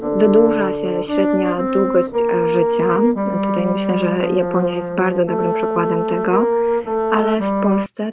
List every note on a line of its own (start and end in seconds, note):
0.00 1.05 D3
1.07 1.56 D4
1.56 2.09 C4
2.12 3.14 A#3
3.14 4.19 G3
4.19 5.24 F3
5.26 6.29 A3
6.29 6.82 A#3
6.85 7.37 A3
7.38 7.86 G3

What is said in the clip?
wydłuża się średnia długość e, życia. Tutaj myślę, że Japonia jest bardzo dobrym przykładem tego, ale w Polsce